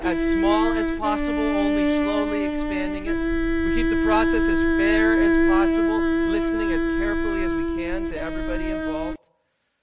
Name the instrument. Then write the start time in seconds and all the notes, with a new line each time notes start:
viola
0.02 E4
1.02 D4
3.05 E4
8.15 D#4